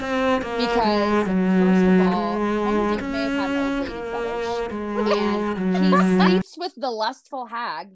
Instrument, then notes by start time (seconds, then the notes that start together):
cello
0.00 C4
0.41 A#3
0.83 G#3
1.25 F#3
2.13 G#3
2.99 C#4
3.87 A#3
4.70 G#3
5.56 F#3